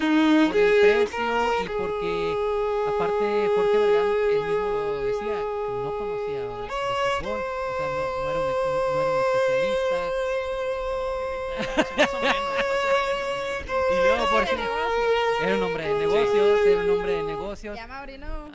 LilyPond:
\new Staff \with { instrumentName = "violin" } { \time 4/4 \tempo 4 = 110 dis'4 gis'4 ais'4 gis'4~ | gis'1~ | gis'1~ | gis'16 cis''4 c''2~ c''8.~ |
c''1~ | c''2 cis''2~ | cis''4 c''4 cis''8 c''16 ais'4~ ais'16~ | ais'4 gis'2. | }